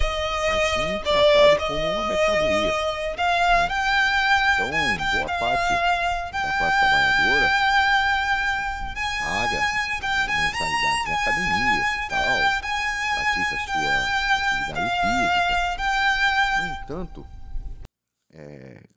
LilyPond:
\new Staff \with { instrumentName = "violin" } { \time 4/4 \tempo 4 = 114 dis''2 d''4 dis''4~ | dis''2 f''4 g''4~ | g''4 gis''8 g''8 f''2 | g''1~ |
g''4 gis''2 g''8 gis''8 | ais''4 gis''2 g''4 | gis''2 g''2 | f''2 g''2 | }